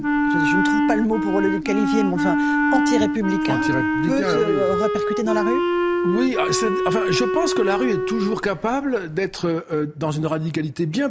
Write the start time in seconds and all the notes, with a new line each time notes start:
0.00 D4
1.08 D#4
1.61 C#4
2.12 D4
3.18 D#4
4.20 G#4
5.24 F4
6.30 F#4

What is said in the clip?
je, ne trouve pas le mot pour le qualifier, mais enfin, anti-républicain, peut se répercuter dans la rue oui, ah, enfin, je pense que la rue est toujours capable d'être euh, dans une radicalité bien